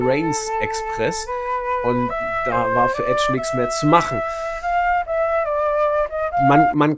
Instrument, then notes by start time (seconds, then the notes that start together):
flute
0.00 A4
1.26 B4
2.09 E5
2.51 C5
2.93 D5
3.36 E5
4.62 F5
5.06 E5
5.44 D5
6.09 D#5
6.31 F5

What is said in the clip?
Reigns Express und da war für Edge nichts mehr zu machen man, man